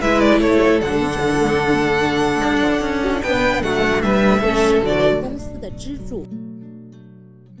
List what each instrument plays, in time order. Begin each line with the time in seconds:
0.00 cello G#3, viola E4, violin B4 E5
0.19 violin D5
0.40 cello A3, violin A4 C#5
0.81 cello D3, viola D4, violin F#5
2.41 cello D4
2.81 cello C#4
3.21 cello B3, violin B4 G5
3.62 cello A3, violin F#4 F#5
4.02 cello G3, violin B4 E5
4.40 cello A3, viola C#4, violin A4
4.83 cello D3, viola F#4, violin D5